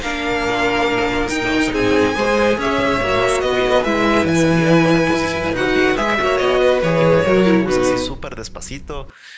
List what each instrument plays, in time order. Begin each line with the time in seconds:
0.00 cello A#3, viola D4, violin A#4 F5
1.29 viola D#4, cello D#4, violin G5
1.72 cello C4, violin G#4 G#5
2.14 cello G#3, viola G#4, violin C5
2.57 cello C#4, violin C#5 E5
3.00 cello A#3, viola F#4
3.40 cello B3, violin B4 D#5
3.84 cello G#3, viola E4, violin E5
4.24 cello E3, violin G#5
5.12 cello E4
5.52 cello D#4, viola F#4, violin F#5
5.96 cello G#3, viola G#4, violin E5
6.17 cello A#3, viola F#4, violin C#5
6.37 cello B3, violin D#5
6.60 violin B4
6.82 cello E3, viola G#4, violin C#5
7.24 cello F#3, viola F#4, violin A#4
7.45 viola E4
7.64 cello B2, viola D#4, violin F#4 B4